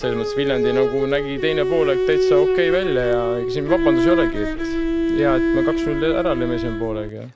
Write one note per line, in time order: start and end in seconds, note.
0.01 1.36 G#4
1.36 3.65 F#4
3.67 4.33 E4
4.33 4.56 D#4
4.58 7.09 E4